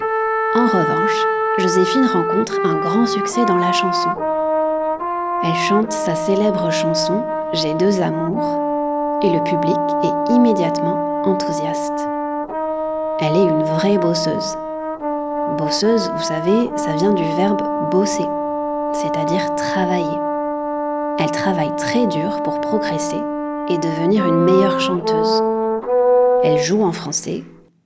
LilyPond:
\new Staff \with { instrumentName = "trombone" } { \time 4/4 \tempo 4 = 72 a'2. g'4 | f'4 dis'4 f'4 dis'4~ | dis'2 d'2~ | d'2. dis'4~ |
dis'2 d'4 e'4 | d'1~ | d'1~ | d'4 c'4 a4 b4 | }